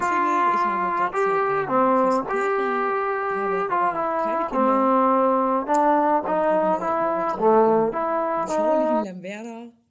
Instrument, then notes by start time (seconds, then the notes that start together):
trombone
0.00 F4
1.12 G4
1.67 C4
2.28 G4
3.69 F4
3.94 E4
4.53 C4
5.66 D4
6.27 D#4
6.80 E4
7.37 A3
7.92 E4
8.48 D#4